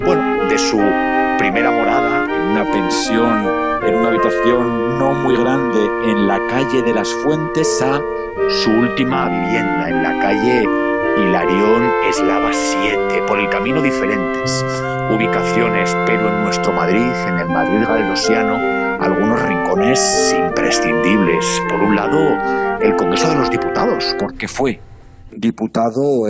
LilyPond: <<
  \new Staff \with { instrumentName = "trumpet" } { \time 4/4 \tempo 4 = 79 gis'4 dis''4 f''4 g''4~ | g''4 f''8 dis''8 d''2~ | d''2. dis''4 | f''4 g''4 d''4 c''4 |
f''2 e''4. f''8~ | f''2. g''4 | f''4 d''4 dis''4 d''4 | c''4 ais'4 a'4 g'4 | }
  \new Staff \with { instrumentName = "flute" } { \time 4/4 gis'4 g'4 f'4 ais'4 | dis''8 d''8 c''4 ais'2~ | ais'1 | a'4 g'8 a'8 ais'4 a'4 |
d''8 c''8 b'4 c''2~ | c''1~ | c''8 ais'8 a'4 g'4 f'8 ais'8~ | ais'8 a'8 g'4 f'2 | }
  \new Staff \with { instrumentName = "clarinet" } { \time 4/4 c'8 cis'8 dis'4 ais'8 gis'8 g'8 f'8 | dis'4 f'2.~ | f'2. g'4 | c'8 d'8 dis'4 f'8 g'8 a'4~ |
a'4 g'2. | a'2. dis'8 d'8 | c'4 d'8 c'8 ais8 c'8 d'16 dis'16 f'8~ | f'8 dis'8 d'8 c'16 ais16 c'2 | }
  \new Staff \with { instrumentName = "tuba" } { \time 4/4 gis8 ais8 c'4 d'4 dis'8 d'8 | c'8 ais8 a4 ais2~ | ais2 a4 g4 | f4 c'4 d'8 e'8 f'4 |
d'4 g4 c'4 c4 | f2. c'8 ais8 | a8 g8 fis4 g8 a8 ais4 | f4 g4 a8 ais8 c'4 | }
>>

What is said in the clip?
bueno, de su primera morada en una pensión, en una habitación no muy grande en la calle de las Fuentes a su última vivienda en la calle Hilarión Eslava 7, por el camino diferentes ubicaciones, pero en nuestro Madrid, en el Madrid galdosiano, algunos rincones imprescindibles. Por un lado, el Congreso de los Diputados, porque fue diputado